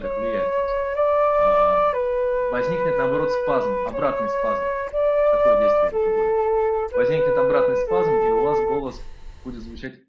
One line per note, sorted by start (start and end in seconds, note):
0.00 0.95 C#5
0.95 1.93 D5
1.93 3.90 B4
3.91 4.90 C#5
4.92 5.90 D5
5.92 6.90 A4
6.91 7.87 B4
7.87 8.85 A4